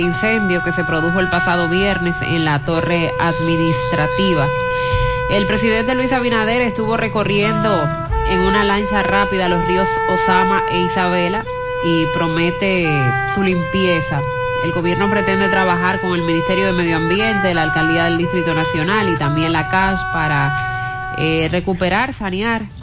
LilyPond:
\new Staff \with { instrumentName = "oboe" } { \time 4/4 \tempo 4 = 89 fis'1 | b'1~ | b'2. e'4 | a'4 b'4 a'2~ |
a'4 b'2 g'4 | c''4 b'4 a'2 | b'4 a'8 g'8 fis'4 b'4 | a'8 e'8 fis'2. | }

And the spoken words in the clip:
incendio que se produjo el pasado viernes en la torre administrativa. El presidente Luis Abinader estuvo recorriendo en una lancha rápida los ríos Osama e Isabela y promete su limpieza. El gobierno pretende trabajar con el Ministerio de Medio Ambiente, la Alcaldía del Distrito Nacional y también la CAS para eh, recuperar, sanear